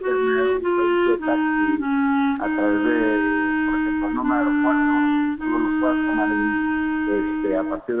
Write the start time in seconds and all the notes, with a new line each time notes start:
0.00 F#4
0.61 F4
1.18 D#4
1.78 C#4
2.39 D#4
4.20 D4
5.37 D#4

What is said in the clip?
tener un servicio de taxi a través de, por ejemplo, en un aeropuerto, solo lo puedas tomar en, este, a partir